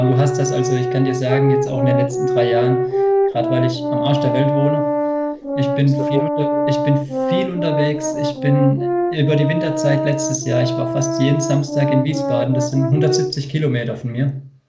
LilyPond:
\new Staff \with { instrumentName = "horn" } { \time 4/4 \tempo 4 = 144 fis'2. gis'4 | cis'4 fis'2 g'4 | e'4 d'2.~ | d'4 cis'4 d'2~ |
d'4 c'4 d'4 dis'8 d'8 | c'4 f'4 dis'2~ | dis'4 e'2. | d'4 cis'4 d'8 e'8 fis'4 | }